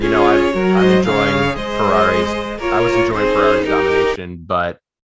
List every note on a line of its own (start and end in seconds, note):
0.00 0.54 C#4
0.00 0.51 F4
0.00 0.53 G#4
0.00 0.76 C#5
0.51 1.06 F#3
0.51 1.03 F#4
0.51 0.80 A#4
0.76 1.06 C5
0.76 1.02 D#5
1.03 1.55 C#3
1.03 2.61 G#4
1.03 1.56 C#5
1.03 1.55 F5
1.55 2.58 G#3
1.55 2.57 C5
1.55 2.60 D#5
2.57 3.10 A#3
2.57 3.13 F4
2.57 3.10 A#4
2.57 3.12 C#5
3.13 3.37 C4
3.13 4.16 D#4
3.13 3.65 G#4
3.13 3.64 C5
3.37 3.63 C#4
3.64 4.16 D#4
3.64 4.16 G4
3.64 4.16 A#4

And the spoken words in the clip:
You know, I've I'm enjoying Ferrari's. I was enjoying Ferrari's domination, but